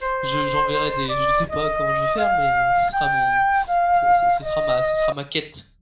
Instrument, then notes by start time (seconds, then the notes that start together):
flute
0.00 C5
1.08 D5
1.48 D#5
2.17 F5
2.92 G5
3.67 F5
4.41 D#5